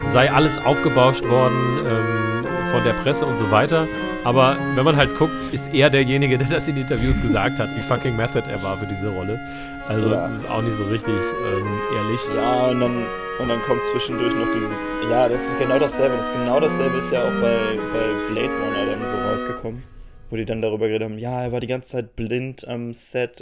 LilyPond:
<<
  \new Staff \with { instrumentName = "oboe" } { \time 4/4 \tempo 4 = 98 f''2 dis''4 cis''4 | c''4 ais'4 c''4 cis''4 | dis''4 f''2.~ | f''1~ |
f''4 dis''4 cis''4 dis''4 | e''8 dis''16 e''16 dis''2 cis''4 | b'4 cis''4 dis''4 cis''4 | dis''8 cis''8 b'4 cis''4 dis''4 | }
  \new Staff \with { instrumentName = "trumpet" } { \time 4/4 ais'8 a'8 ais'4 c''4 ais'4 | a'4 f'8 g'8 gis'2~ | gis'1~ | gis'1~ |
gis'2 ais'8 cis''8 c''4 | cis''2 c''4 gis'4~ | gis'4 fis'8 e'8 dis'4 gis'4 | ais'4 gis'4. fis'4. | }
  \new Staff \with { instrumentName = "viola" } { \time 4/4 cis'8 dis'8 f'2.~ | f'8 dis'8 cis'4 dis'4 cis'4~ | cis'8 c'8 cis'2.~ | cis'1~ |
cis'4 dis'4 f'8 fis'8 gis'4~ | gis'4 ais'4 gis'4 e'4 | dis'4 cis'4 b2 | ais4 dis'4 cis'4 b4 | }
  \new Staff \with { instrumentName = "double bass" } { \time 4/4 cis4 cis'4 a4 ais4 | f4 ais4 gis8 fis8 f8 cis8 | gis4 cis2.~ | cis1 |
cis'4 c'4 ais4 gis4 | cis'4 fis4 gis4 cis'4 | gis4 ais4 b4 f4 | g4 gis4 ais4 b4 | }
>>